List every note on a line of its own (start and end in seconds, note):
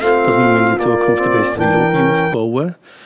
0.00 0.77 A3
0.00 0.79 C4
0.00 1.57 F4
0.00 0.78 F5
0.77 1.55 A#3
0.77 1.16 A#3
0.77 1.56 D5
1.16 1.55 C4
1.56 2.34 E3
1.56 1.91 D4
1.56 2.34 A#4
1.56 2.34 G5
1.91 2.30 C#4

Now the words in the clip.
dass wir in Zukunft eine bessere Lobby aufbauen